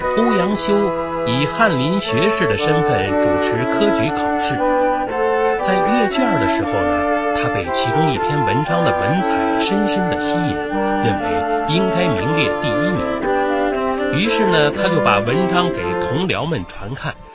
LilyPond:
<<
  \new Staff \with { instrumentName = "flute" } { \time 4/4 \tempo 4 = 118 dis''4 e''2.~ | e''4 fis''4 d''4 e''4 | fis''4 g''4 fis''4 g''4 | a''4 f''2 g''4 |
a''4 g''2 fis''4~ | fis''4 g''4 f''4 e''4 | d''2 g''8 f''8 e''8 d''8 | c''4 d''4 c''2 | }
  \new Staff \with { instrumentName = "saxophone" } { \time 4/4 b'1 | cis''4 d''4 a'2~ | a'4 b'4 c''4 d''4 | e''4 d''2 c''8 ais'8 |
a'4 d''4 a'2~ | a'4 ais'4 a'2~ | a'2 g'2 | a'4 b'4 g'4 a'4 | }
  \new Staff \with { instrumentName = "cello" } { \time 4/4 fis'4 gis'2. | a'2 fis'4 e'4 | d'2 a'4 g'8 fis'8 | e'4 a'2 g'4 |
f'2 e'4 d'4~ | d'2. cis'4 | f'4. e'8 d'4 c'8 d'8 | e'8 f'16 e'16 f'4 e'4 f'4 | }
  \new Staff \with { instrumentName = "bassoon" } { \time 4/4 b4 e2. | a4 d4 d'4 cis'4 | d'4 b4 a4 b4 | cis'4 d'2 e'4 |
f'4 b4 cis'4 d'4 | d4 g4 a2 | d4 d'8 c'8 b4 c'4 | a4 g4 c4 f4 | }
>>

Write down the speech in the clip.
欧阳修以翰林学士的身份主持科举考试，在阅卷的时候呢，他被其中一篇文章的文采深深的吸引，认为应该名列第一名。于是呢，他就把文章给同僚们传看，